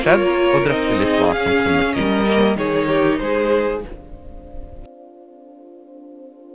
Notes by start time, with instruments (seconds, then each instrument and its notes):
0.00 cello A#3, viola F4, violin A#4 C#5
0.67 cello C4, viola D#4, violin D#5
1.01 violin G#4
1.30 viola C#4, cello C#4, violin F5
1.93 cello G3, violin A#4 D#5
2.27 viola A#3
2.56 cello D#3, viola D#4, violin G#4 C#5
2.87 violin G4
3.18 cello G#3, violin G#4 C5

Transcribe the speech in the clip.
skjedd, og drøfter litt hva som kommer til å skje.